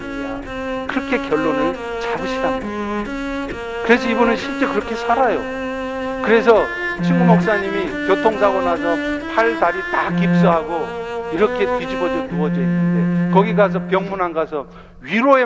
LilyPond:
\new Staff \with { instrumentName = "cello" } { \time 4/4 \tempo 4 = 137 cis'4 c'4 cis'4 c'4 | ais4 c'4 gis4 cis'4 | ais4 c'4 cis'4 ais4 | c'2. f'4 |
f4 f'8 e'8 d'4 c'4 | d'4 e'4 f'4 f4 | ais2 b4 c'4 | f1 | }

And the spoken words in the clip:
일이야. 그렇게 결론을 잡으시란 말이에요. 그래서 이분은 실제 그렇게 살아요. 그래서 친구 목사님이 교통사고 나서 팔, 다리 다 깁스하고 이렇게 뒤집어져 누워져 있는데 거기 가서 병문안 가서 위로의